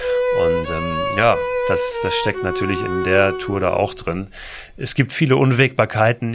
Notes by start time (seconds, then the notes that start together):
0.00 B4
0.64 C#5
1.28 B4
1.91 A#4
2.33 F#4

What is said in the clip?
Und ähm, ja, das, das steckt natürlich in der Tour da auch drin. Es gibt viele Unwägbarkeiten.